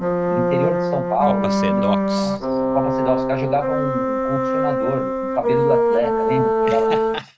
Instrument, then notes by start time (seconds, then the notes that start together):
bassoon
0.00 F3
1.18 G3
2.39 C3
3.60 C4
5.42 A#3
6.01 A3